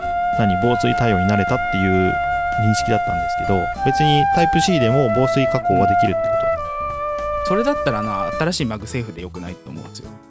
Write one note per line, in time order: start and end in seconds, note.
0.00 3.75 F5
3.75 4.67 G5
4.67 5.61 E5
5.62 6.09 F5
6.10 6.56 E5
6.56 8.43 D5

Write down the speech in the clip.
何防水対応になれたっていう 認識だったんですけど別にタイプ C でも防水加工ができるってことだ、それだったらな新しいマグセーフでよくないと思うんですよ。